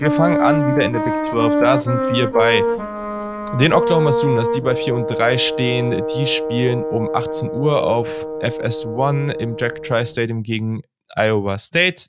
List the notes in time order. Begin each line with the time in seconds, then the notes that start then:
0.00 D4
0.91 D#4
1.36 D4
1.85 C4
2.32 A#3
2.77 G#3
3.70 A#3
4.59 D#3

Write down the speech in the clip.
Wir fangen an wieder in der Big 12. Da sind wir bei den Oklahoma Sooners, die bei 4 und 3 stehen, die spielen um 18 Uhr auf FS1 im Jack Tri Stadium gegen Iowa State.